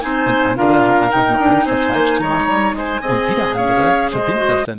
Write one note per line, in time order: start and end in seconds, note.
0.00 0.57 C4
0.00 0.55 D#4
0.00 0.57 C5
0.00 0.55 G#5
0.55 1.11 D4
0.55 1.09 F4
0.55 1.65 A#4
0.55 1.11 F5
1.09 3.00 D#4
1.09 1.39 D#4
1.09 1.65 G5
1.39 1.65 D4
1.65 1.92 C4
1.65 2.20 C5
1.65 2.19 G#5
1.93 2.21 A#3
2.19 2.47 G#3
2.19 2.75 C#5
2.19 2.73 A#5
2.47 2.72 G3
2.72 3.00 G#3
2.72 3.01 C5
2.72 3.54 G#5
3.01 3.56 C4
3.01 4.36 G#4
3.01 3.55 D#5
3.54 4.12 C#4
3.54 4.11 C#5
3.54 4.09 F5
4.11 4.65 G#3
4.11 4.65 C5
4.11 4.65 D#5
4.36 4.63 F#4